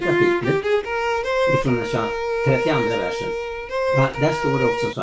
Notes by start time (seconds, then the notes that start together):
0.01 F4
0.43 G4
0.63 G#4
0.84 A#4
1.23 C5
1.66 A#4
3.69 C5
4.14 A#4